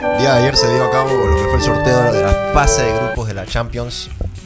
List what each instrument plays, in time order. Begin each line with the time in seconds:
0.00 tuba B3, trombone D4, horn D5, trumpet G5
0.52 tuba A3, trombone E4, horn C5, trumpet A5
0.81 trombone F#4
1.03 tuba G3, trombone G4, horn B4, trumpet A#5
1.32 horn C5
1.57 tuba D3, horn D5, trumpet A5
1.84 trombone F#4
2.10 tuba G3, trombone G4, trumpet G5
2.61 tuba A3, trombone E4, horn C#5